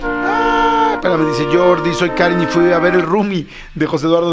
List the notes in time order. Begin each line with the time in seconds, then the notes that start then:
0.00 A#2 D4 F4 A#4
1.01 A#3 F4 A#4 D5
2.03 C4 D#4 A4 D#5
2.55 G4